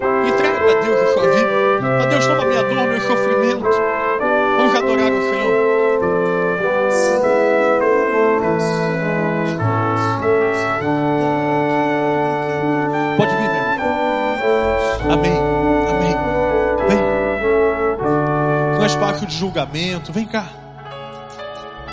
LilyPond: <<
  \new Staff \with { instrumentName = "trumpet" } { \time 4/4 \tempo 4 = 100 c''2 d''4 e''4 | d''2 c''4 d''4 | e''2 d''2 | e''4 c''4 b'2 |
a'4 e''4 fis''2~ | fis''4. g''8 a''4 g''4~ | g''4 fis''2. | e''2 d''2 | }
  \new Staff \with { instrumentName = "horn" } { \time 4/4 g'4 a'8 c''4 b'8 c''4~ | c''4 b'4 a'4 g'4~ | g'4 a'2 g'8 f'8 | e'1~ |
e'4 a'2.~ | a'2. b'4 | cis''4 a'2 b'4~ | b'4 a'2. | }
  \new Staff \with { instrumentName = "trombone" } { \time 4/4 e'2 g'2~ | g'2 e'4 d'4 | c'2. b4~ | b4. a4. gis4 |
cis'2 d'2~ | d'2 e'4 d'4 | e'4 d'2.~ | d'4 cis'4 fis'2 | }
  \new Staff \with { instrumentName = "tuba" } { \time 4/4 c'8 b8 a4 g4 c4 | g2 a4 b4 | c'4 a4 f4 g4 | gis4 a4 e2 |
a,4 a4 d2~ | d4 d'4 cis'4 b4 | a4 d4 d'8 cis'8 b8 a8 | g4 a4 d2 | }
>>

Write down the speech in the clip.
Entrega para Deus a sua vida. A Deus, toma minha dor, meu sofrimento. Vamos adorar o Senhor. Seguro estou nos braços daquele que Pode vir, meu irmão. Amém. Amém. Vem. Não é espaço de julgamento. Vem cá.